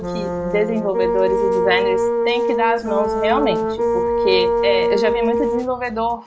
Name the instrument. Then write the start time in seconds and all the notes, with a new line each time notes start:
bassoon
0.00 F3
0.92 A#3
2.83 A3
3.76 A#3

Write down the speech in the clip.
que desenvolvedores e designers designers têm que dar as mãos realmente, porque é, eu já vi muito desenvolvedor